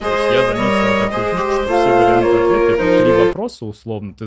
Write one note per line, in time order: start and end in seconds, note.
0.00 0.56 G#3
0.00 0.56 G#4
0.00 0.54 C5
0.00 1.66 D#5
0.54 1.12 G3
0.54 1.11 A#4
0.54 1.09 C#5
1.10 1.67 G#3
1.10 1.37 G#4
1.10 2.49 C5
1.37 1.64 G4
1.67 2.22 A3
1.67 2.78 F4
1.67 2.20 F5
2.20 2.78 A#3
2.20 2.76 C#5
2.53 3.05 A#4
2.77 3.33 F3
2.77 3.05 D#4
2.77 3.33 C5
3.05 3.33 F4
3.05 3.32 A4